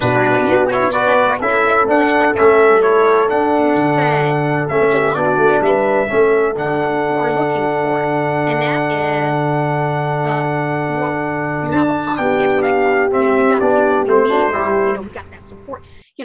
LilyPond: <<
  \new Staff \with { instrumentName = "trumpet" } { \time 4/4 \tempo 4 = 128 b'4. cis''8 d''4 e''4 | fis''4 e''4 cis''4 fis''4~ | fis''2 e''4 d''4 | e''2 fis''2~ |
fis''1~ | fis''1~ | fis''4 a''4 g''4 f''4 | e''4 d''4 c''2 | }
  \new Staff \with { instrumentName = "horn" } { \time 4/4 fis'2 b'4 a'4~ | a'1~ | a'2~ a'8 g'8 fis'4 | b'4 a'2.~ |
a'1~ | a'1~ | a'2 g'2~ | g'2~ g'8 fis'8 g'4 | }
  \new Staff \with { instrumentName = "trombone" } { \time 4/4 d'4. e'8 fis'4 e'4 | d'4 cis'4 e'4 d'4~ | d'2 cis'4 d'4~ | d'4 cis'4 d'2~ |
d'1~ | d'1~ | d'1 | c'4 d'4 c'8 d'8 e'4 | }
  \new Staff \with { instrumentName = "tuba" } { \time 4/4 b,4 b2 cis'4 | d'4 a2 d'4 | d2 a4 b8 a8 | g4 a4 d2~ |
d1~ | d1~ | d4 d'4 b2 | c'4 b4 a4 g4 | }
>>